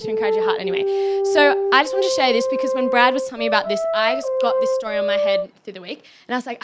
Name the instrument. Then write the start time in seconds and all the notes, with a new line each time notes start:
horn
0.00 A4
0.60 G4
1.82 C5
3.36 D5
3.63 E5
4.23 C5
4.85 D5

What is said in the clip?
to encourage your heart anyway. So I just wanted to share this because when Brad was telling me about this, I just got this story on my head through the week, and I was like,